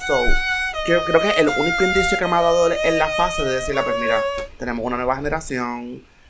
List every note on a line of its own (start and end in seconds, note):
0.00 0.73 F#5
0.73 1.46 D#5
1.46 2.21 F5
2.22 3.72 D#5
3.73 4.48 C#5